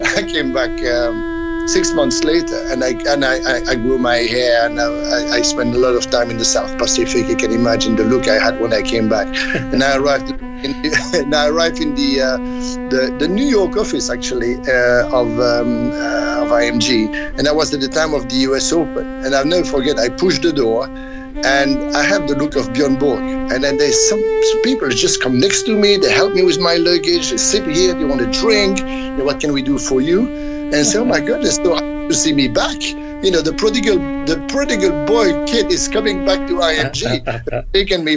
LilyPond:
\new Staff \with { instrumentName = "viola" } { \time 4/4 \tempo 4 = 52 e'1 | d'4 c'2.~ | c'4 b2.~ | b4 d'2 c'4~ |
c'2~ c'8 d'4 c'8~ | c'8 a'4 g'2 c'8~ | c'4. d'2~ d'8~ | d'4 cis'4 d'4 cis'4 | }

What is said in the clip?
I came back um, six months later, and I and I, I, grew my hair, and I, I spent a lot of time in the South Pacific. You can imagine the look I had when I came back, and I arrived in, and I arrived in the uh, the the New York office actually uh, of um, uh, of IMG, and that was at the time of the U.S. Open. And I'll never forget. I pushed the door, and I have the look of Björn Borg. And then there's some, people just come next to me. They help me with my luggage. They sit here. Do you want a drink? You know, what can we do for you? And say, oh my goodness, so to see me back. You know, the prodigal, the prodigal boy kid is coming back to IMG, taking me